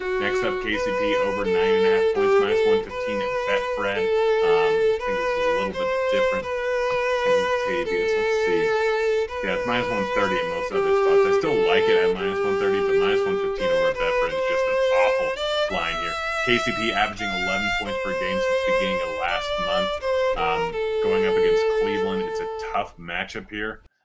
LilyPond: \new Staff \with { instrumentName = "violin" } { \time 4/4 \tempo 4 = 84 fis'4 b'4 a'4 g'8 a'8 | b'4. a'4. b'4 | c''4 b'2 a'4~ | a'4 b'2 g'4 |
a'4 g'2 c''8 b'8 | c''4. d''8 e''2 | f''4 c''2 d''4 | c''8 ais'8 a'2. | }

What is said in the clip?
Next up, KCP over nine and a half points, minus 115 at Betfred. Um, I think is a little bit different. Kentavious, let's see. Yeah, it's minus 130 at most other spots. I still like it at minus 130, but minus 115 over at Betfred is just an awful line here. KCP averaging 11 points per game since the beginning of last month. Um, going up against Cleveland, it's a tough matchup here.